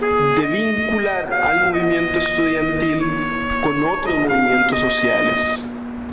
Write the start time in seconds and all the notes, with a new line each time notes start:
0.01 G#4
0.41 D#5
1.30 F5
1.72 D#5
2.99 C#5
4.06 D#5
4.29 F5
4.72 D#5